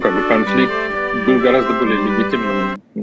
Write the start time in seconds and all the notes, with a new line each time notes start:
0.00 D4 F#4 A4 D5
0.45 G3 G4 B4
0.67 A3 C5
0.93 B3 D5
1.16 G3
1.39 C4 E5
1.65 C5
1.84 G3 D5
2.08 B4
2.30 C4 C5 E5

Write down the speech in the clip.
как бы конфликт был гораздо более легитимным